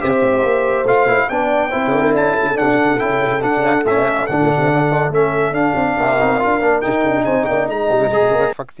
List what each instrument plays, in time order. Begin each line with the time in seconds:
0.00 tuba C4, trombone G4, horn C5, trumpet E5
0.43 tuba A#3
0.83 tuba A3, trombone F4, trumpet F5
1.08 trombone E4
1.29 tuba B3, trombone D4, horn D5, trumpet G5
1.70 tuba C4, trombone E4, horn C5
1.91 horn A#4
2.14 tuba C#4, horn A4, trumpet A5
2.55 trombone D4, tuba D4, trumpet F#5
2.98 tuba C#4, trombone E4, trumpet G5
3.40 trombone D4, tuba D4, trumpet F#5
3.83 tuba A3, trombone C#4, trumpet E5
4.26 tuba D3, trombone D4, trumpet F#5
5.09 tuba A3, trombone C#4, trumpet E5
5.51 tuba D4, trombone D4, trumpet F5
5.75 tuba C4
5.97 tuba A#3, horn A#4
6.19 tuba C4, trombone D#4
6.39 tuba D4, trombone F4
6.61 tuba A#3, trombone D4
6.81 trombone D#4, tuba D#4, trumpet G5
7.05 tuba D4
7.24 tuba C4, horn C5, trumpet G#5
7.45 tuba A#3, horn D5, trumpet G5
7.68 tuba G#3, horn D#5, trumpet A#5
7.88 tuba G3
8.10 tuba G#3, trombone G#4
8.32 tuba A#3